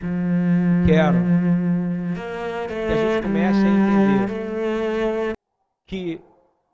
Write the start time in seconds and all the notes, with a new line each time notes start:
0.01 F3
2.15 A#3
2.69 A3
3.23 G3
4.28 A3